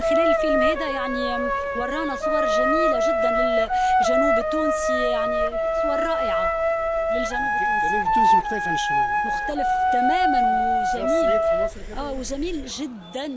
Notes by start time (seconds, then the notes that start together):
0.00 E5
0.37 D#5
0.74 C#5
2.20 D#5
2.93 E5
3.67 F#5
4.03 E5
4.40 D#5
5.51 E5
7.30 G#5
8.04 A5
8.42 G#5
9.54 F#5
10.98 E5